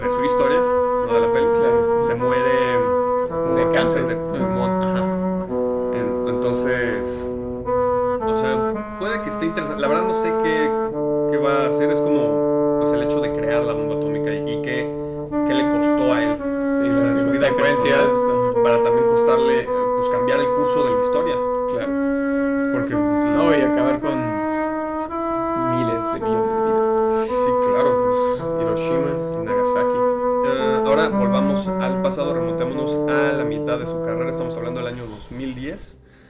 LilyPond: \new Staff \with { instrumentName = "bassoon" } { \time 4/4 \tempo 4 = 55 b4 ais4 b4 e4 | fis4 b,2 b8 a8 | gis4 a4 d2~ | d2 d'4 cis'4 |
b4 ais4 b2 | cis'4 d'4 dis'4 e'4 | a4 b4 e4 b4 | a8 g8 fis8 e8 d4 e4 | }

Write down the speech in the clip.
de su historia, no de la peli, Claro. se muere por De cáncer. cáncer. de pulmón, ajá. En- entonces, o sea, puede que esté interesante. La verdad no sé qué, qué va a hacer, es como pues el hecho de crear la bomba atómica y, y qué, qué le costó a él. Sí, o claro, sea, qué su vida consecuencias. ajá, Para también costarle, pues cambiar el curso de la historia. Claro. Porque, pues, No, y acabar con miles de millones de vidas. Sí, claro, pues Hiroshima y Nagasaki. Eh, ahora volvamos al pasado, remontémonos a la mitad de su carrera, estamos hablando del año 2010.